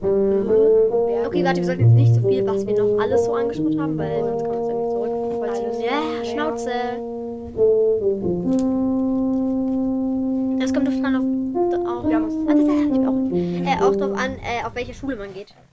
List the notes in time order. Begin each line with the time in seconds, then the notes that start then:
0.02 G3
0.47 A3
0.90 A#3
1.32 F3
1.79 A#2
2.22 G3
2.65 G#3
3.10 A#3
3.54 D#3
3.98 A#3
7.56 A3
8.00 G3
8.24 F3
8.44 C4
11.54 F4
12.03 D#4
12.45 D4
12.89 C4
13.30 F3
13.79 G3